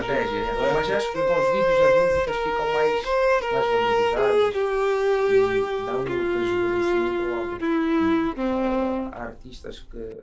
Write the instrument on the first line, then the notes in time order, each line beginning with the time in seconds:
violin
0.00 A#4
1.14 C5
2.26 A#4
3.04 C5
3.41 A#4
4.16 G#4
4.54 G4
6.08 F4
7.59 E4
8.35 C4